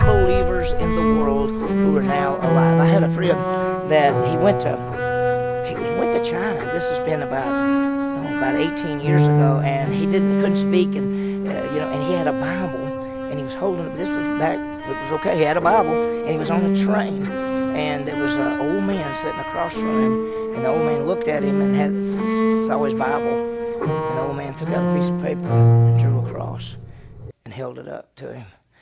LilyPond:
\new Staff \with { instrumentName = "double bass" } { \time 4/4 \tempo 4 = 73 b4 a4 g8 fis8 e4 | fis4 b,4 b4 ais4 | b4 cis'4 d'4 d4 | g2 c'2~ |
c'4 d'4 dis'4 ais4 | g4 c'4 d'4 dis'4 | a4 ais4 g4 a4 | ais4 dis4 f4 ais,4 | }